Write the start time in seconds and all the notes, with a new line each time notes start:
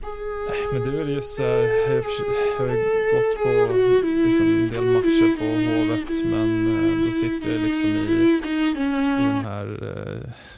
0.02 G#4
1.37 A4
2.02 G#4
2.69 A4
3.36 G#4
3.69 F#4
4.02 E4
4.75 F#4
5.03 E4
5.36 D#4
6.08 E4
7.41 D#4
8.06 E4
8.44 D#4
8.75 C#4